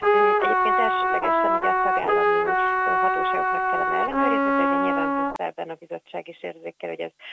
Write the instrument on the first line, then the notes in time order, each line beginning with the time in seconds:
trombone
0.02 G#4
0.41 F#4
1.22 E4
1.62 F#4
2.08 G#4
2.46 F#4
4.11 C#4